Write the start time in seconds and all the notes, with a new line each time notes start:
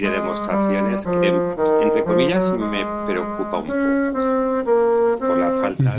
0.03 G#3
0.50 G3
1.04 F3
1.56 D#3
2.04 F3
2.32 F#3
2.59 G#3
3.67 C#4
4.13 C4
4.65 A#3
5.20 C4